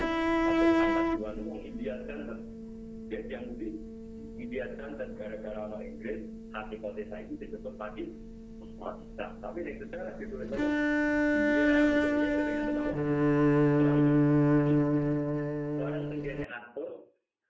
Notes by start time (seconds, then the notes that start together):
0.00 E4
1.14 A3
10.57 D4
12.93 D3